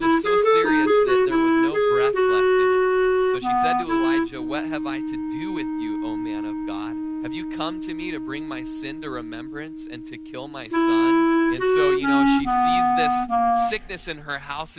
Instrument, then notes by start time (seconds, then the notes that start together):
clarinet
0.00 E4
0.23 G#4
0.44 A4
0.64 D#4
0.86 G#4
1.06 F#4
1.29 E4
1.71 G#4
2.13 F#4
3.41 B3
3.87 E4
4.26 D#4
10.71 E4
11.57 F#4
12.00 C#4
12.43 B3
13.28 A#3